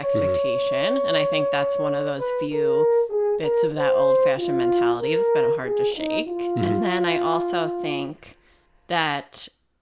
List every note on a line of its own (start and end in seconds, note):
0.00 2.18 C#5
2.18 2.49 B4
2.51 3.09 A#4
3.09 3.41 G#4
3.42 3.73 A#4
3.76 4.37 C5
4.37 4.99 F4
4.99 5.61 A#4
5.64 5.95 G#4
5.97 6.25 D#4
6.25 8.13 F4